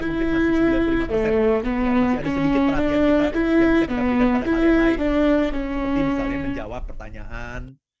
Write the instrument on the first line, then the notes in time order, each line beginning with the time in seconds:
viola
0.00 E4
1.09 A3
1.63 B3
2.24 C#4
2.76 D4
3.33 E4
3.88 B3
4.45 E4
4.97 D4
5.52 C#4